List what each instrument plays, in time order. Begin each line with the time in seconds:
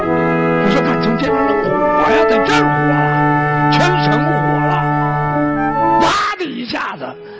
0.00 tuba E3, saxophone B3, trumpet G#4, flute E5
1.23 tuba A3, saxophone C#4, trumpet A4
1.43 tuba G#3
1.65 tuba F#3, saxophone D4, flute D5
2.06 tuba A3, flute E5
2.29 saxophone C#4
2.45 tuba D3, saxophone D4, flute F#5
5.32 tuba D4
5.55 flute G5
5.70 tuba C#4, saxophone E4, flute A5